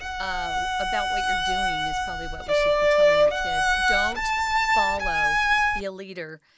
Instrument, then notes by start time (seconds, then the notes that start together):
violin
0.00 F#5
2.48 D5
3.31 F#5
4.15 A5
4.99 G#5